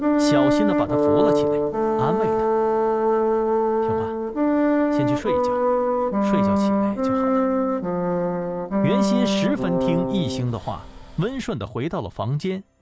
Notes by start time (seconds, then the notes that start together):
0.00 D4
0.87 D3
1.71 A3
4.34 D4
5.24 B3
6.10 G3
6.94 C4
7.81 F3
8.69 G3
9.55 C3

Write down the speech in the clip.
小心的把他扶了起来，安慰他：“听话，先去睡一觉，睡觉起来就好了。”袁心十分听一兴的话，温顺的回到了房间，